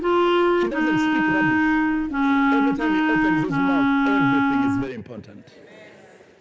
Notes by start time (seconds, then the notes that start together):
0.00 F4
0.71 D#4
2.10 C#4
2.76 D#4
3.48 C#4